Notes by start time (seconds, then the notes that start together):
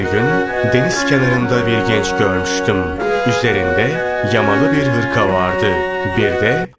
0.00 D#4 F#4 A#4 F#5
0.27 C#4
0.46 B3 D#5 G#5
0.94 C#4 F4 C#5
1.19 B4
1.39 F#3 C#4 A#4 F#5
2.97 G#3 G#4 B4 F5
3.43 A#3 F#4 C#5 F#5
3.90 B3 D#5 G#5
4.36 C#4 C#5
4.82 F4
5.27 F#3 F#4 A#5
6.17 B3 D#5 F#5